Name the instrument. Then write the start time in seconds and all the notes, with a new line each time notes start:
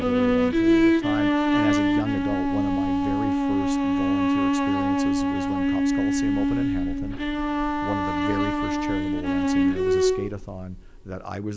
viola
0.00 B3
0.52 E4
1.02 D4
2.04 C#4
7.18 D4
9.23 C#4
9.75 F#4